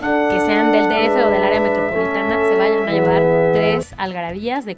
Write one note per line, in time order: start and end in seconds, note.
0.00 0.95 D4
0.00 1.91 D4
0.00 0.98 A4
0.00 0.96 F#5
0.96 1.92 G#3
0.96 1.93 B4
0.96 3.82 E5
1.92 2.86 A3
1.92 2.87 C#4
1.92 2.87 A4
2.86 3.81 E3
2.86 3.83 B3
2.86 3.83 G#4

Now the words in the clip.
que sean del DF o del área metropolitana, se vayan a llevar tres algarabías de